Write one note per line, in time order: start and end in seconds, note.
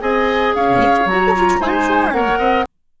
0.00 0.54 C4
0.00 1.06 G#4
0.00 0.55 D#5
0.00 0.54 G#5
0.54 1.05 C#4
0.54 1.60 C#5
0.54 1.08 F5
1.05 1.58 F#3
1.05 1.34 F#4
1.05 1.61 A#5
1.34 1.60 F4
1.59 2.12 G#3
1.59 2.13 D#4
1.59 2.13 C5
1.59 2.12 G#5
2.12 2.39 A#3
2.12 2.66 A#4
2.12 2.38 C#5
2.12 2.65 F#5
2.38 2.65 C4
2.38 2.64 D#5